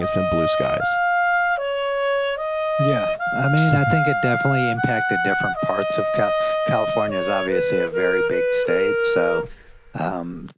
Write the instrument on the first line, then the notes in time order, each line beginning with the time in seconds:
clarinet
0.00 D#5
0.79 F5
1.58 C#5
2.37 D#5
3.18 F5
4.75 F#5
5.55 D#5
7.09 C#5
7.49 B4
7.92 A#4
8.30 B4
8.66 A#4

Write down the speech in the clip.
it's been blue skies. Yeah, I mean, I think it definitely impacted different parts of Cal- California. Is obviously a very big state, so um,